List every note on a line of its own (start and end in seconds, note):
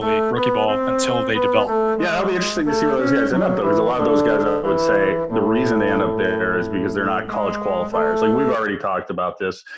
0.00 0.33 A3
0.35 0.67 B3
0.67 1.32 C4
1.33 1.66 B3
1.66 1.97 A3
1.97 2.63 G#3
2.65 2.97 A3
2.97 3.30 C#4
3.31 3.61 F#3
3.61 3.94 E3
3.96 4.62 D3
4.62 5.28 E3
5.28 7.26 A2
7.26 7.91 G#3
7.91 8.55 A3